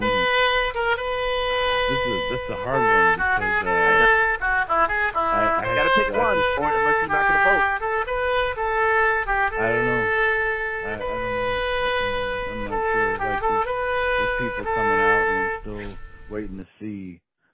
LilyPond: \new Staff \with { instrumentName = "oboe" } { \time 4/4 \tempo 4 = 123 b'4. ais'8 b'2~ | b'4. a'4 fis'8 gis'8 a'8~ | a'4 fis'8 e'8 gis'8 e'4 c''8~ | c''8 b'4 a'4 g'4. |
a'8 b'4 a'4. g'8 a'8~ | a'2~ a'8 b'4.~ | b'2 a'4 g'8 a'8 | b'2 a'2 | }